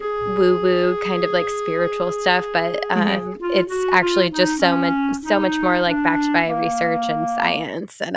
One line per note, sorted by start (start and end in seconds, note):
0.00 3.37 G#4
3.40 3.67 F4
3.67 3.97 F#4
3.98 4.29 F4
4.30 4.57 D#4
4.57 5.18 C#4
5.22 5.83 D#4
5.84 6.45 D4
6.45 7.66 A#3